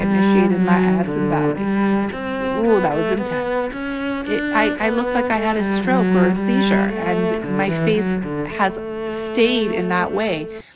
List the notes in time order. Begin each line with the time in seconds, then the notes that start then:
0.00 G3
0.50 F#3
1.06 D3
1.56 G3
2.12 C4
2.65 B3
2.91 A3
3.17 B3
3.72 C#4
4.25 D4
4.78 B3
5.34 A3
5.58 G3
5.83 F#3
6.36 G3
6.89 A3
7.43 D3
7.67 E3
7.96 F#3
8.23 D3
8.49 A3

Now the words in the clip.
initiated my ass and belly. Ooh, that was intense. It, I, I looked like I had a stroke or a seizure, and my face has stayed in that way.